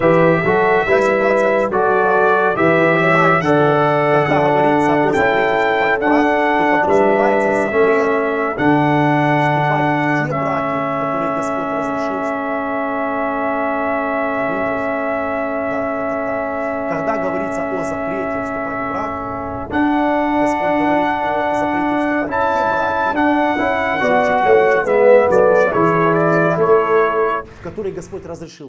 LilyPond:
<<
  \new Staff \with { instrumentName = "trumpet" } { \time 4/4 \tempo 4 = 70 e''2 d''4 e''4 | fis''2 g''4 fis''4 | e''2 fis''2 | e''1~ |
e''1~ | e''2. fis''4~ | fis''2 a''4 fis''4~ | fis''4 e''8 d''8 cis''8 d''8 cis''4 | }
  \new Staff \with { instrumentName = "horn" } { \time 4/4 b'8 a'8 b'4 a'4 b'8 cis''8 | d''4 a'2. | b'4 a'2.~ | a'1~ |
a'1~ | a'1~ | a'1 | d''8 cis''8 b'8 a'8 gis'4 a'4 | }
  \new Staff \with { instrumentName = "trombone" } { \time 4/4 g'8 fis'8 e'4 fis'4 g'4 | a'4 d'4 e'4 d'4~ | d'4 cis'4 d'2 | cis'1~ |
cis'1~ | cis'2. d'4~ | d'2 e'4 d'8 e'8 | fis'4 b4 e'2 | }
  \new Staff \with { instrumentName = "tuba" } { \time 4/4 e8 fis8 g4 fis4 e4 | d4 d'4 cis'4 d'4 | g4 a4 d2 | a1~ |
a1~ | a2. d'4~ | d'2 cis'4 d'8 cis'8 | b8 a8 gis8 fis8 e4 a4 | }
>>